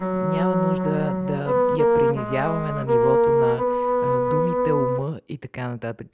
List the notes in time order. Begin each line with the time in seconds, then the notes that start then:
0.00 F#3
1.45 B3
1.77 A#3
2.14 G#3
2.86 A#3
3.56 B3